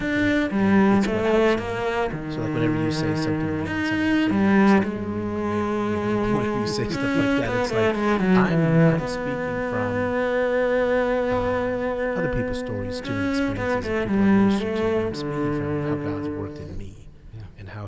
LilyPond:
\new Staff \with { instrumentName = "cello" } { \time 4/4 \tempo 4 = 115 d'4 g4 a4 ais4 | dis2. dis'4~ | dis'16 g4 gis2~ gis8.~ | gis4~ gis16 cis'4 b8 a8 gis8 fis16~ |
fis16 e4 b2~ b8.~ | b1~ | b4 cis'4 b8 a8 g4 | a4 d2. | }